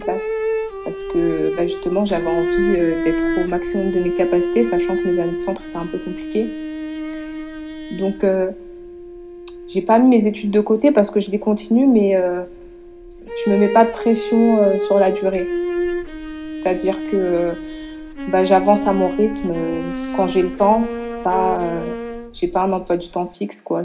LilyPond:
\new Staff \with { instrumentName = "viola" } { \time 4/4 \tempo 4 = 86 a'4 g'2 f'4 | e'4 f'2. | dis'1 | f'1~ |
f'2. ais'4 | gis'2 f'4 dis'4~ | dis'2 cis'2 | c'4. ais4 a8 ais4 | }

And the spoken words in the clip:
place parce que bah, justement j'avais envie d'être au maximum de mes capacités, sachant que mes années de centre étaient un peu compliquées. Donc j'ai pas mis mes études de côté parce que je les continue, mais je me mets pas de pression sur la durée. C'est-à-dire que bah, j'avance à mon rythme quand j'ai le temps, pas j'ai pas un emploi du temps fixe quoi.